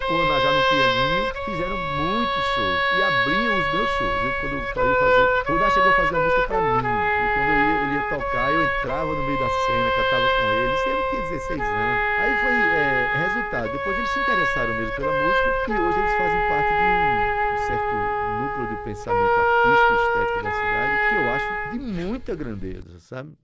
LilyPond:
\new Staff \with { instrumentName = "oboe" } { \time 4/4 \tempo 4 = 88 c''2 cis''2~ | cis''2. b'4 | cis''4 b'8 a'8 gis'2 | cis''4 c''2.~ |
c''4 gis'2. | cis''2 c''4 gis'4~ | gis'1 | ais'2 gis'2 | }